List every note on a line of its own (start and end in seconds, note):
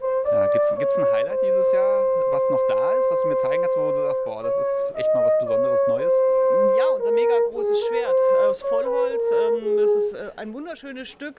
0.00 0.24 C5
0.24 0.76 D5
0.76 1.28 C#5
1.29 4.40 C5
4.40 4.92 C#5
4.94 5.46 D#5
5.46 5.98 C#5
5.98 6.99 C5
6.99 7.51 A#4
7.55 7.81 G#4
7.81 8.03 A#4
8.03 8.56 C5
8.61 8.84 C#5
8.84 9.09 B4
9.09 9.61 A#4
9.61 10.14 G#4